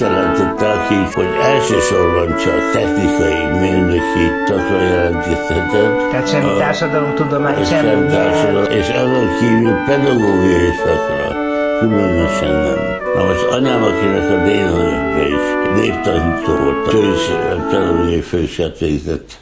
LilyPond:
<<
  \new Staff \with { instrumentName = "trumpet" } { \time 4/4 \tempo 4 = 106 a'4 b'4 cis''4 d''4 | e''4 fis''2 a''4 | g''4 fis''2 e''4~ | e''4 fis''2~ fis''8 g''8 |
a''4 g''4 a''2 | fis''4 e''4 fis''8 e''8 d''4 | e''4 fis''4 e''4 d''4 | e''8 d''8 cis''4 b'4 a'4 | }
  \new Staff \with { instrumentName = "horn" } { \time 4/4 e'2 a'4 b'4 | a'1~ | a'2 b'2 | a'1~ |
a'4 b'4 a'4 cis''4 | d''4 cis''2 b'4 | a'2~ a'8 g'8 fis'4 | e'4. a'4 gis'8 e'4 | }
  \new Staff \with { instrumentName = "clarinet" } { \time 4/4 cis'4 b4 fis'2 | e'4 d'2 e'8. d'16 | e'4 d'2. | cis'4 d'2. |
e'4 d'4 e'4 a'4~ | a'2 ais'4 fis'4 | e'4 d'4 cis'4 d'4 | b4 cis'8. d'16 e'8 b8 cis'4 | }
  \new Staff \with { instrumentName = "bassoon" } { \time 4/4 a4 gis4 a4 b4 | cis'4 d'2 cis'4~ | cis'4 d'4 b4 g4 | a4 d2 d'4 |
cis'4 b4 cis'4 a4 | d'4 a8 g8 fis4 b4 | cis'4 d'4 a4 b4 | gis4 a4 e4 a4 | }
>>